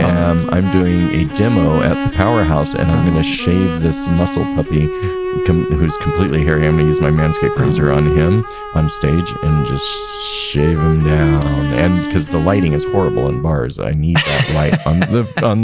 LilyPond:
\new Staff \with { instrumentName = "viola" } { \time 4/4 \tempo 4 = 142 b4. cis'8 dis'4 cis'4 | b8 cis'8 dis'4 cis'2 | b4 cis'2 fis'4~ | fis'2 gis'4 fis'4~ |
fis'4 gis'4 fis'2 | gis'1~ | gis'4 a'8 g'8 fis'8 e'8 d'4~ | d'4 cis'4 fis'2 | }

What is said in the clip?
am I'm doing a demo at the Powerhouse and I'm uh-huh. going to shave this muscle puppy com- who's completely hairy. I'm going to use my Manscaped Oh. razor on him on stage and just shave him down. And because the lighting is horrible in bars, I need that light on the on